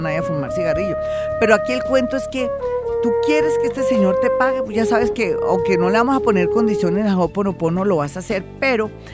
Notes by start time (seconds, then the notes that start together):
0.00 C#5
0.46 D#5
2.36 C#5
2.60 B4
2.82 A#4
3.75 C5
4.69 G#4
5.17 A#4
6.11 G#4